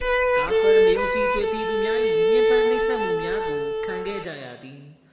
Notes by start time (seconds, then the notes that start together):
0.01 B4
0.49 A4
0.96 B4
1.40 A4